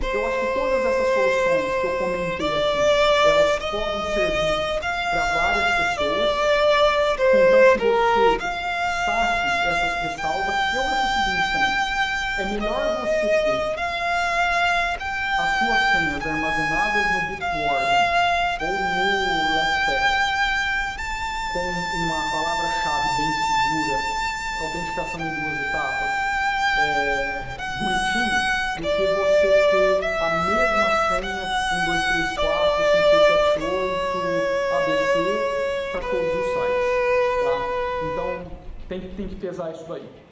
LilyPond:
\new Staff \with { instrumentName = "violin" } { \time 4/4 \tempo 4 = 50 c''2 d''4 dis''4 | f''4 d''4 c''8 ais'8 f''4~ | f''8 g''2 dis''4 f''8~ | f''8 g''4 gis''4 f''4 g''8~ |
g''4. a''2~ a''8~ | a''4 g''2 fis''4 | d''4 e''4 fis''4 d''4 | cis''2 b'2 | }